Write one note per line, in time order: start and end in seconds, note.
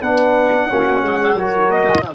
0.00 0.69 B3
0.00 0.69 D4
0.00 0.67 B4
0.00 1.36 F#5
0.69 1.02 A#3
0.69 1.36 C#4
0.69 1.04 F#4
1.02 1.34 G#3
1.02 1.36 G#4
1.34 2.02 F#3
1.34 2.02 F#4
1.34 2.02 A#4
1.34 1.71 C#5
1.71 2.02 D#5